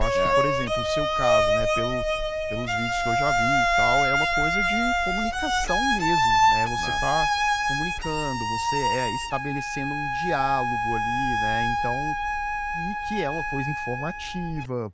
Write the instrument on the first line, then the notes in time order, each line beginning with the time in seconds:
violin
0.01 C#5
0.67 D#5
2.66 F5
5.32 F#5
5.68 G#5
6.00 A5
6.66 G#5
8.02 A#5
9.31 G#5